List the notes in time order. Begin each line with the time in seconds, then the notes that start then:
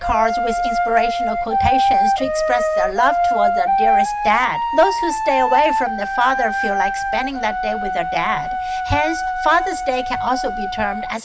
0.00 F5
1.47 G5
2.17 D#5
2.94 F5
3.66 G5
4.02 G#5
4.40 A#5
5.10 A5
5.84 G5
7.32 F#5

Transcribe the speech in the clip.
cards with inspirational quotations to express their love towards their dearest dad. Those who stay away from their father feel like spending that day with their dad. Hence, Father's Day can also be termed as